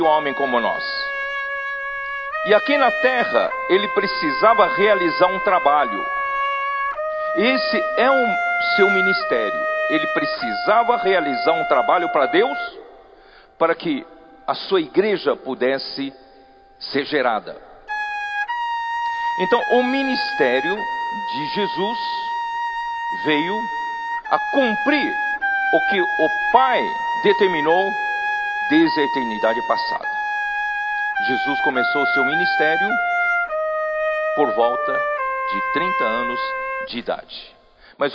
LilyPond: \new Staff \with { instrumentName = "trumpet" } { \time 4/4 \tempo 4 = 52 cis''2 dis''4 c''4~ | c''4 cis''4 dis''4 f''4 | dis''4 f''2 g''4~ | g''2.~ g''8 gis''8 |
ais''4 gis''4 ais''2~ | ais''4 gis''4 g''8 gis''8 ais''4 | gis''4 ais''4 gis''4 g''8 f''8 | g''8 f''8 dis''4 d''8 c''4. | }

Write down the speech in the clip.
homem como nós. E aqui na terra, ele precisava realizar um trabalho. Esse é o um, seu ministério ele precisava realizar um trabalho para Deus, para que a sua igreja pudesse ser gerada. Então, o ministério de Jesus veio a cumprir o que o Pai determinou desde a eternidade passada. Jesus começou o seu ministério por volta de 30 anos de idade. Mas